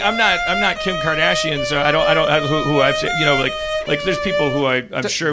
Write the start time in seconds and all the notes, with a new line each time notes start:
0.00 F5
0.75 D#5
1.55 D5
2.30 D#5
3.05 F5
3.45 D#5
3.86 D5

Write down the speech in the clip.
I'm not. I'm not Kim Kardashian. So I don't. I don't have who, who I've. You know, like like there's people who I, I'm sure.